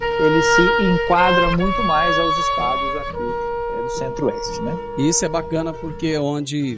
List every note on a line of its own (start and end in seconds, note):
0.00 1.16 A#4
1.16 1.55 C5
1.59 3.13 C#5
3.13 6.22 A#4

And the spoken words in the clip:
ele se enquadra muito mais aos estados aqui é, do Centro-Oeste, né? Isso é bacana porque é onde